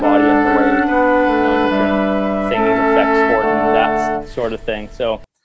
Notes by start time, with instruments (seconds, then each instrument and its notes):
0.00 clarinet D4, bassoon D4, oboe A4, flute F#5
0.44 bassoon C#4
0.87 bassoon B3, oboe B4
1.26 bassoon A3
1.69 bassoon G3, flute E5
2.53 bassoon A3, clarinet C#4, oboe A4
3.39 bassoon D3, clarinet A3, flute F#5